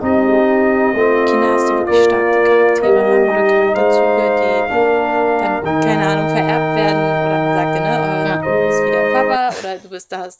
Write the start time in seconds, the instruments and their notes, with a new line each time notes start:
0.00 tuba C4, trombone D#4, horn G4, trumpet D#5
0.93 tuba A3, trombone C4, horn F4
1.86 trombone A#3, tuba A#3, trumpet D5
2.81 tuba G3, horn G4, trumpet D#5
3.29 trombone D#4
3.74 tuba G#3, horn C5, trumpet F5
4.68 tuba A#3, trombone D4, horn A#4
5.62 tuba D#3, trombone D#4, trumpet G5
8.42 tuba G#3, horn C5, trumpet D#5